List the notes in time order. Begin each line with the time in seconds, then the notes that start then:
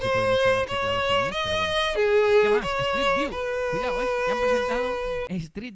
0.00 C5
0.67 C#5
1.31 D#5
1.95 G#4
2.62 C#5
3.31 B4